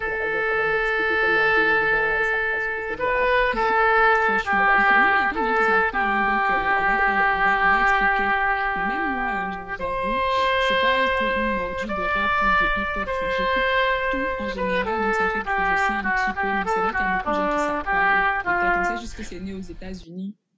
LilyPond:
\new Staff \with { instrumentName = "oboe" } { \time 4/4 \tempo 4 = 101 a'1~ | a'4 b'4 a'4. g'8~ | g'4 a'4 g'2~ | g'1~ |
g'8 c''2.~ c''8 | d''2 c''2~ | c''8 b'8 a'4 g'4 fis'8 g'8 | a'8 fis'8 d'4 g'4 f'4 | }